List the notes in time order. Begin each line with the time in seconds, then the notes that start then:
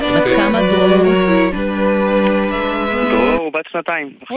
0.00 B3 D4 B4 D5
0.26 E4 C#5
0.51 F#3 F#4 D5
1.01 A#4 C#5
1.27 E4
1.50 G3 D4 B4
2.50 G#3 E5
2.91 B3